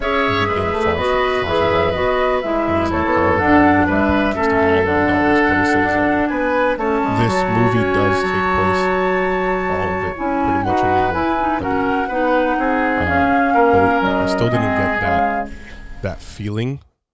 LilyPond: <<
  \new Staff \with { instrumentName = "flute" } { \time 4/4 \tempo 4 = 124 e''2 dis''4 e''4 | dis''4 e''4 cis''4 fis''4 | e''2 fis''2~ | fis''4 gis''4 a''2 |
gis''4 a''2.~ | a''4 gis''4 fis''4 gis''4 | fis''2. f''4~ | f''4 dis''2 f''4 | }
  \new Staff \with { instrumentName = "oboe" } { \time 4/4 cis''4 b'2.~ | b'2 a'2 | b'4 a'2.~ | a'4 b'4 cis''2~ |
cis''1~ | cis''2 b'2 | ais'4 b'4 gis'2 | ais'2 gis'2 | }
  \new Staff \with { instrumentName = "clarinet" } { \time 4/4 gis'2 fis'4 gis'4 | fis'4 e'2 d'4~ | d'4 cis'4 d'2~ | d'2 cis'4 fis'4~ |
fis'1~ | fis'4 e'4 fis'4 e'8 dis'8 | cis'4 dis'2 cis'4~ | cis'2 c'4 gis4 | }
  \new Staff \with { instrumentName = "bassoon" } { \time 4/4 cis'4 gis8 a8 b4 e4 | b4 gis4 a16 b8. d'4 | g4 a4 d2 | d'4 b4 a8 gis8 fis4 |
cis'4 fis2.~ | fis4 cis'4 dis'4 e'4 | fis'4 b4 c'4 cis'4 | ais4 fis4 gis4 cis4 | }
>>